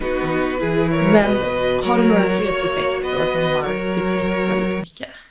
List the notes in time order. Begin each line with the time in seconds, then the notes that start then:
0.00 B3 D#4 F#4 B4
0.58 E3 E4 G#4
0.90 A#4 C#5
1.21 B2 F#4 B4 D#5
1.82 F#3 A#4 C#5
2.40 A#3 C#5
3.02 B3 B4 D#5
3.62 F#3 A#4 C#5